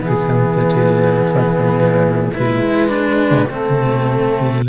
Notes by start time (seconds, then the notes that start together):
0.00 E3 B3 G#4 E5
2.33 G#3 E4 B4
2.88 D4
3.46 A3 C4 A4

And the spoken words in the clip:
presenter till eh, födelsedagar och till, ja, eh, till